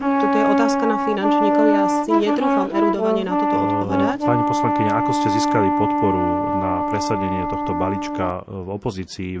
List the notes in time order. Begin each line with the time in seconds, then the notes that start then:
0.00 C#4
1.19 D4
2.06 E4
2.24 D4
2.37 C#4
2.69 E4
2.95 A3
3.26 D4
3.85 C#4
4.16 D4